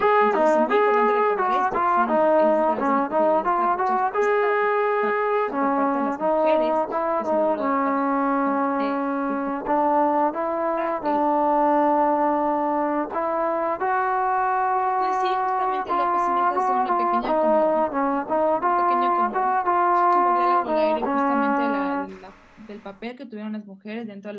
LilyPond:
\new Staff \with { instrumentName = "trombone" } { \time 4/4 \tempo 4 = 87 gis'8 dis'8 gis'4 fis'8 f'8 dis'4 | cis'8 dis'8 f'8 fis'8 gis'2 | cis'4 dis'4 e'8 dis'8 cis'4~ | cis'2 d'4 e'4 |
d'2. e'4 | fis'2. f'4 | fis'8 f'8 dis'4 cis'8 dis'8 f'4 | fis'8 f'4. dis'8 cis'4. | }